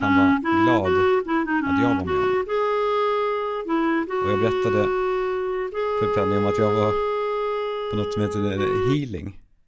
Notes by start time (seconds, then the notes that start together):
0.00 C#4
0.41 E4
0.81 F#4
1.25 E4
1.45 D#4
1.61 C#4
2.04 F#4
2.45 G#4
3.65 E4
4.06 F#4
5.71 G#4
8.55 F#4